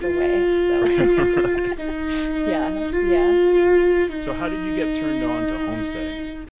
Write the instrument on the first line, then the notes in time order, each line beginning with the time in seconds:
viola
0.00 F4
1.78 D#4
2.93 F4
4.09 D#4